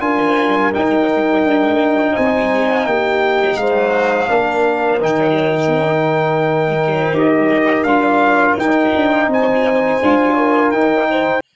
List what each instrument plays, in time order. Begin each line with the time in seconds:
0.00 tuba D4, trombone F4, horn A#4, trumpet G#5
0.72 trombone D#4, tuba D#4, trumpet G5
1.44 tuba D4
2.14 tuba C4, horn C5, trumpet G#5
2.85 tuba A#3, horn G4, trumpet G5
3.56 tuba G#3, horn C5, trumpet F5
4.27 tuba A#3, trombone D4, horn A#4
5.00 tuba D#3, trombone D#4, trumpet G5
7.12 tuba D#4, trombone G4, trumpet D#5
7.83 tuba D4, trombone F4, trumpet F5
8.56 tuba D#4, trombone D#4, trumpet G5
8.95 tuba D4
9.27 tuba C4, horn C5, trumpet G#5
10.01 tuba D4, trombone F4
10.36 horn A#4
10.71 tuba D#4, trombone D#4, trumpet G5
11.10 horn C5